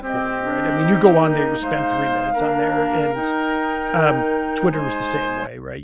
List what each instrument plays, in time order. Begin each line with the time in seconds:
0.00 bassoon C4, clarinet C4, oboe G4, flute D#5
0.41 clarinet D4
0.81 clarinet D#4
1.20 bassoon A#3
1.60 bassoon G#3, oboe C5, flute F5
2.32 bassoon A#3, clarinet D4, oboe A#4
3.13 clarinet D#4, bassoon D#4, flute G5
3.94 bassoon D#3
4.69 bassoon G#3, oboe C5, flute G#5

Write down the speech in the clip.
poorly, right? I mean, you go on there, you spend three minutes on there, and um, Twitter is the same way, right?